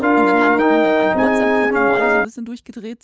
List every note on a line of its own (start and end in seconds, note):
0.00 0.54 D4
0.00 0.58 F4
0.00 1.14 A#4
0.00 0.58 F5
0.54 1.11 D#4
0.54 1.69 D#4
0.54 1.15 G5
1.14 1.70 C4
1.14 2.25 G#4
1.14 1.73 G#5
1.69 1.98 C#4
1.69 2.25 C#4
1.69 2.25 F5
1.99 2.25 D#4